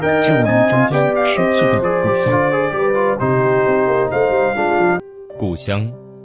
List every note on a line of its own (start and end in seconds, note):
0.00 0.25 D#4
0.00 0.45 A#4
0.00 0.93 D#5
0.00 0.44 G5
0.25 0.46 D4
0.44 0.91 C4
0.44 0.70 D#4
0.44 0.89 G#5
0.71 0.91 F4
0.91 1.36 B3
0.91 1.82 G4
0.91 1.36 D5
0.91 1.14 G5
1.15 1.36 F5
1.36 1.80 C4
1.36 2.72 C5
1.36 1.81 D#5
1.80 2.25 F3
1.80 2.04 G#4
1.80 3.19 D5
2.04 2.27 G4
2.25 2.70 D3
2.25 2.51 F4
2.51 2.71 G#4
2.71 3.17 G3
2.71 2.94 G4
2.71 3.19 B4
2.94 3.16 F4
3.19 3.65 C3
3.19 4.55 D#4
3.19 4.10 G4
3.19 4.10 C5
3.67 3.87 C4
3.87 4.09 A#3
4.11 4.29 A3
4.11 4.55 C5
4.11 5.00 F5
4.29 4.52 G3
4.55 4.77 G#3
4.55 5.00 D4
4.55 5.00 F4
4.77 5.00 F3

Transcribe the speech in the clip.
致我们终将失去的故乡。故乡